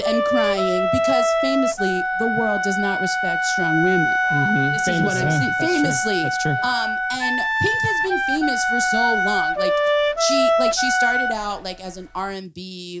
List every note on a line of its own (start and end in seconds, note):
0.00 0.56 D5
0.56 1.73 E5
1.77 7.20 F#5
7.20 8.08 A5
8.08 8.37 G5
8.40 9.55 F#5
9.55 10.14 D5
10.15 10.74 E5
10.76 11.35 F#5